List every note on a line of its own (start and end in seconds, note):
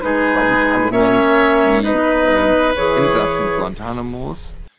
0.00 0.91 G#3
0.00 0.91 D#4
0.00 0.92 G#4
0.00 0.91 B4
0.91 1.82 A#3
0.91 1.82 C#4
0.91 1.83 C#5
0.91 1.82 E5
1.82 2.75 B3
1.82 2.73 D#4
1.82 3.65 B4
1.82 2.73 D#5
2.75 3.68 E3
2.75 3.67 G#4
2.75 3.66 C#5